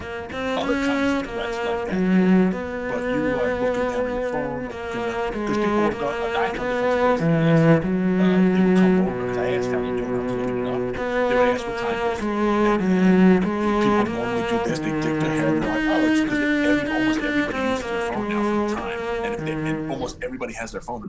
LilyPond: \new Staff \with { instrumentName = "cello" } { \time 4/4 \tempo 4 = 96 ais8 c'8 cis'4 ais4 fis4 | b2.~ b8 ais8~ | ais8 gis4 ais4 b4 e8~ | e8 fis2 b,4.~ |
b,4. b4 ais4 gis8~ | gis8 fis4 gis4 ais4 dis8~ | dis4 dis'4 d'4 dis'8 d'8 | c'8 ais8 gis4 ais4 dis4 | }